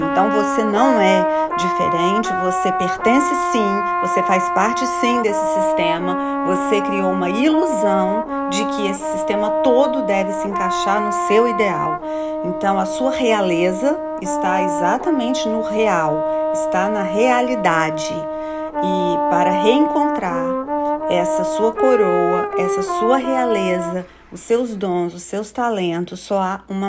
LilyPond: \new Staff \with { instrumentName = "trombone" } { \time 4/4 \tempo 4 = 80 cis'4 dis'4 f'4 fis'4 | f'2. dis'4 | cis'2 dis'4 cis'4 | dis'2 f'2 |
dis'2. d'4 | dis'1~ | dis'4 d'2 c'8 d'8 | dis'4 gis'4 g'8 f'8 e'4 | }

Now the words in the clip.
Então você não é diferente, você pertence sim, você faz parte sim desse sistema. Você criou uma ilusão de que esse sistema todo deve se encaixar no seu ideal. Então, a sua realeza está exatamente no real, está na realidade. E para reencontrar essa sua coroa, essa sua realeza, os seus dons, os seus talentos, só há uma